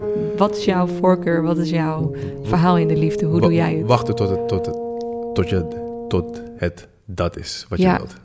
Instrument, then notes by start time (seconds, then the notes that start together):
tuba
0.00 G#3
0.67 F3
1.29 D#3
1.98 C#3
2.65 G#3
3.97 A#3